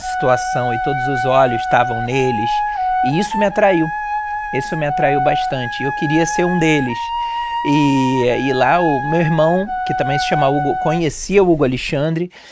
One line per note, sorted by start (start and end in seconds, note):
0.00 2.07 F#5
2.09 2.75 G#5
2.75 3.10 F#5
3.10 3.28 G#5
3.29 3.47 A5
3.49 4.84 G#5
4.84 5.50 F#5
5.50 6.87 G#5
6.87 8.25 A#5
8.28 9.65 G#5
9.65 11.03 F#5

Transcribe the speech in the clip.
situação e todos os olhos estavam neles. E isso me atraiu. Isso me atraiu bastante. Eu queria ser um deles. E, e lá o meu irmão, que também se chama Hugo, conhecia o Hugo Alexandre,